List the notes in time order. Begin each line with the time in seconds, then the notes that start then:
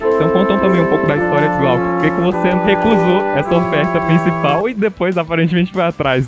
0.00 A3 C4 E4 A4
0.59 G3
1.14 F3 D4 F4
1.73 C#4
2.29 D4 G4 B4
2.90 G3
3.44 F3 E4 C#5
4.01 E3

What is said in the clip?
Então contam também um pouco da história de Glauco. Por que, que você recusou essa oferta principal e depois aparentemente foi atrás?